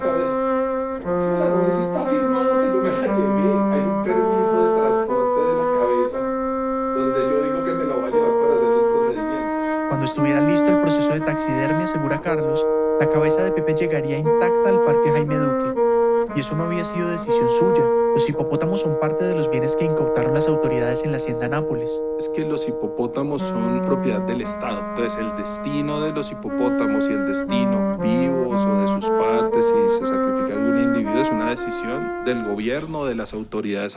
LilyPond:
\new Staff \with { instrumentName = "bassoon" } { \time 4/4 \tempo 4 = 59 c'4 f4 c'4 g4 | a4 b4 c'2 | ais4 dis'4 d'4 dis'4 | dis2 ais4 c'8 ais8 |
gis4 ais4 dis2~ | dis2. fis4 | gis2 cis'4 g8 f8 | g8 a8 ais8 c'8 cis'8 dis'8 f'4 | }